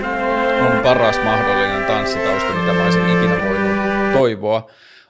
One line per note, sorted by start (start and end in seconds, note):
0.00 0.85 A3
0.00 0.85 C4
0.00 0.82 C5
0.00 0.85 F5
0.82 1.67 B3
0.82 2.12 G4
0.82 2.09 D5
0.82 1.69 G5
1.67 2.52 C4
1.67 2.54 E5
2.13 2.33 A4
2.13 3.42 C5
2.33 2.53 A#4
2.53 3.37 F3
2.53 3.37 A4
2.53 4.21 D5
3.39 4.21 G3
3.39 4.21 G4
3.39 4.21 B4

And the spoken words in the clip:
on paras mahdollinen tanssitausta, mitä mä olisin ikinä voinut toivoa,